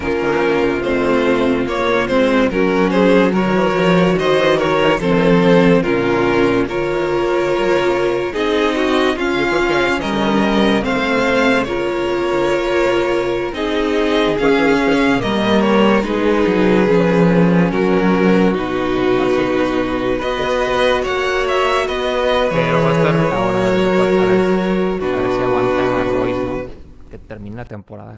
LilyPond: <<
  \new Staff \with { instrumentName = "violin" } { \time 4/4 \tempo 4 = 72 ais'4 c''4 cis''8 c''8 ais'8 c''8 | cis''4 dis''8 cis''8 c''4 ais'4 | cis''2 dis''4 f''4 | dis''4 f''4 cis''2~ |
cis''16 dis''4 f''4 dis''8 cis''8 b'8.~ | b'4~ b'16 ais'4 b'4.~ b'16~ | b'16 dis''4 fis''8 e''8 dis''8. cis''4~ | cis''2 b'2 | }
  \new Staff \with { instrumentName = "violin" } { \time 4/4 f'2. fis'8 gis'8 | ais'4 c''8 ais'8 a'4 f'4 | ais'2 gis'8 fis'8 f'4 | ais'4 c''4 ais'2~ |
ais'16 gis'2 ais'4 gis'8.~ | gis'4~ gis'16 fis'2~ fis'8.~ | fis'16 b'4 cis''4 b'4.~ b'16 | ais'2 fis'2 | }
  \new Staff \with { instrumentName = "viola" } { \time 4/4 cis'4 c'4 ais8 c'8 cis'4 | fis'2 c'4 cis'4 | f'2 dis'4 cis'4~ | cis'4 c'4 f'2~ |
f'16 dis'4 cis'4 ais4 dis'8.~ | dis'16 cis'2 dis'4.~ dis'16~ | dis'16 fis'2~ fis'8. gis'4 | fis'2 d'2 | }
  \new Staff \with { instrumentName = "cello" } { \time 4/4 ais4 a4 ais8 gis8 fis4~ | fis8 f8 dis4 f4 ais,4 | ais2 c'4 cis'4 | g4 a4 ais2~ |
ais16 c'4 cis'4 g4 gis8 fis16~ | fis16 f4 fis4 b,4.~ b,16~ | b,16 b4 ais4 b8. e4 | fis2 b,2 | }
>>